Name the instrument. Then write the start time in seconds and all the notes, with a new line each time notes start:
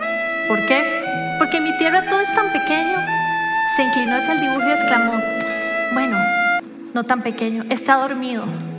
trumpet
0.00 E5
1.02 F#5
2.05 G5
3.06 A5
4.06 G5
4.58 F5
5.11 E5
6.12 F5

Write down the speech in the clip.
¿Por qué? Porque en mi tierra todo es tan pequeño. Se inclinó hacia el dibujo y exclamó, bueno, no tan pequeño, está dormido.